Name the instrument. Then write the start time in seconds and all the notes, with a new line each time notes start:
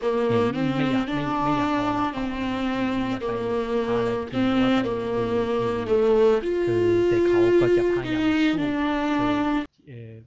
viola
0.02 A#3
0.54 C4
1.07 D4
2.13 C4
3.20 A#3
4.33 C4
4.84 A#3
5.86 A3
6.42 F4
8.04 D#4
8.57 D4